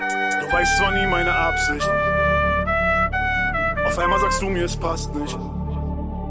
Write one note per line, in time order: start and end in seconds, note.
0.00 0.44 F#5
0.48 0.89 G5
0.89 1.76 F#5
1.79 2.65 D5
2.65 3.09 E5
3.11 3.53 F#5
3.53 3.75 E5
3.76 3.98 D5
4.00 4.44 C5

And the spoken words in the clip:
Du weißt zwar nie meine Absicht. Auf einmal sagst du mir, es passt nicht.